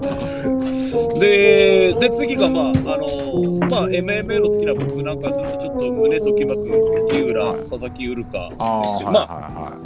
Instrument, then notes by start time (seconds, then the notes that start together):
tuba
0.00 C#4
0.43 C4
0.92 A#3
1.41 A3
1.89 A#3
2.35 C4
2.85 C#4
3.32 F3
3.79 F#3
4.29 G#3
4.77 C#3
5.26 C#4
5.74 B3
5.95 A3
6.19 G#3
6.69 A3